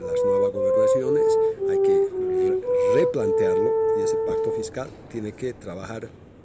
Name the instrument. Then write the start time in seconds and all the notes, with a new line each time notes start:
horn
0.00 B4
0.53 C5
1.02 A4
1.57 G4
2.10 F#4
2.62 B4
3.15 A4